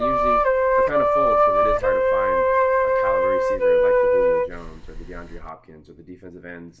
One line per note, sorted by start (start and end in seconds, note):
0.00 0.44 D5
0.44 0.89 C5
0.90 1.80 D5
1.81 3.59 C5
3.59 4.48 B4